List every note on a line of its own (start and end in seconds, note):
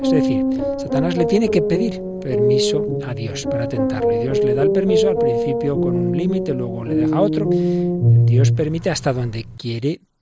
0.00 0.57 C4
0.58 0.87 C#4
0.89 1.16 C4
1.16 1.45 A#3
1.46 1.72 G#3
1.72 2.29 F#3
2.30 2.87 G#3
2.87 3.43 C#3
3.43 3.72 C#4
3.76 3.99 C4
3.99 4.28 A#3
4.28 4.57 G#3
4.58 4.86 G3
4.86 5.15 A3
5.15 5.72 A#3
5.74 6.28 F3
6.28 6.85 F#3
6.86 7.43 D#3
7.44 8.00 F3
8.00 8.57 A#2